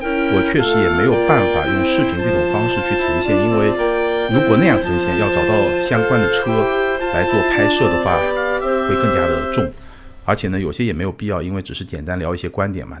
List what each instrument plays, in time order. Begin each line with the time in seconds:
0.00 bassoon C#4, viola E4, clarinet A#4, oboe G5
0.55 bassoon A3, viola F4, clarinet A4, oboe F5
1.09 bassoon A#3, clarinet D5, oboe G5
1.63 bassoon C4, viola E4, clarinet C5
2.16 bassoon F3, viola F4, oboe A5
2.74 bassoon F4
2.98 bassoon E4
3.24 bassoon D4, clarinet D5
3.49 bassoon C4
3.77 bassoon A#3, oboe G5
4.31 bassoon C4, viola E4, clarinet C5
4.82 bassoon F3, viola F4, oboe A5
5.89 bassoon F4, viola A4, oboe F5
6.43 bassoon E4, viola G4, oboe G5
6.99 viola F4, bassoon F4, oboe A5
7.27 bassoon E4
7.54 bassoon D4, clarinet D5
7.79 bassoon C4
8.05 bassoon B3, viola G4, oboe G5
8.35 oboe F5
8.60 bassoon C4, clarinet C5, oboe E5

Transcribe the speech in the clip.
我确实也没有办法用视频这种方式去呈现，因为如果那样呈现，要找到相关的车来做拍摄的话，会更加的重。而且呢，有些也没有必要，因为只是简单聊一些观点嘛。